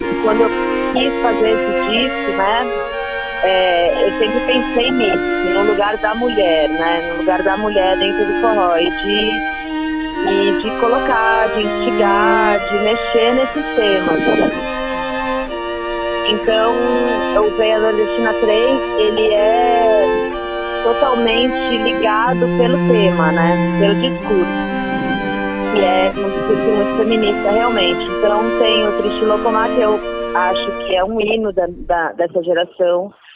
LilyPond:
<<
  \new Staff \with { instrumentName = "violin" } { \time 4/4 \tempo 4 = 62 ais'4 f''2 g''4 | gis''4 f''4 g''4. gis''8~ | gis''4 g''4 ais''4 g''4 | f''2 g''4 a''4 |
ais''4 a''4 ais''2 | a''4 g''2 a''4~ | a''4 g''4. f''8 dis''4 | f''4 d''4 dis''4 d''4 | }
  \new Staff \with { instrumentName = "violin" } { \time 4/4 f'4 ais'8 c''8 cis''2 | c''4 ais'2.~ | ais'2. dis''4~ | dis''8 d''16 dis''16 d''4 dis''2 |
d''4 dis''4 d''2 | a'4 d''4 c''2~ | c''2 b'4 g'4 | f'1 | }
  \new Staff \with { instrumentName = "viola" } { \time 4/4 cis'8 dis'8 f'4 ais'8 gis'8 ais'4 | dis'4 f'4 dis'2 | f'4 dis'4. f'8 g'4 | f'4 ais'2 c''4 |
f'1~ | f'2 e'4 f'4 | e'4 d'8 c'8 d'4 c'4~ | c'4 ais4 c'4 ais4 | }
  \new Staff \with { instrumentName = "cello" } { \time 4/4 ais8 c'8 cis'8 c'8 cis'8 ais4. | c'4 d'4 dis'2 | d'4 dis'4. d'8 c'8 ais8 | gis4 ais4 dis'4 c'4 |
ais4 c'4 ais2 | c'4 ais4 c'4 f4~ | f4 g2 c'4 | a4 ais4 a4 ais4 | }
>>